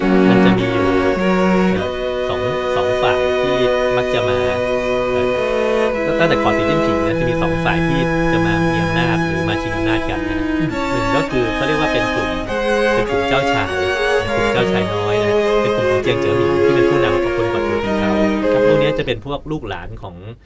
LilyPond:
<<
  \new Staff \with { instrumentName = "violin" } { \time 4/4 \tempo 4 = 101 fis'4 cis''2 dis''4~ | dis''1~ | dis''2 e''2 | gis''1~ |
gis''2 a''4 gis''4~ | gis''4 fis''4 f''4 fis''4 | f''8 dis''2~ dis''8 cis''4~ | cis''2 dis''4 c''4 | }
  \new Staff \with { instrumentName = "violin" } { \time 4/4 cis'4 fis'4 ais'4 b'4~ | b'1~ | b'1~ | b'1~ |
b'2 cis''4 dis''4~ | dis''4 c''4 cis''2~ | cis''2 c''4 gis'4~ | gis'4 ais'2 gis'4 | }
  \new Staff \with { instrumentName = "viola" } { \time 4/4 ais4 cis'4 fis'2~ | fis'1~ | fis'2 e'2~ | e'1~ |
e'2. dis'4~ | dis'4 gis'2 fis'8 gis'8 | ais'4 gis'4. fis'8 f'4~ | f'2 dis'2 | }
  \new Staff \with { instrumentName = "cello" } { \time 4/4 fis4 ais4 fis4 b4~ | b2. b,4~ | b,4 a4 gis2 | e1 |
e'4 dis'4 cis'4 c'4~ | c'4 gis4 cis'4 ais4 | gis8 fis8 gis2 cis4 | cis'8 c'8 ais8 gis8 g4 gis4 | }
>>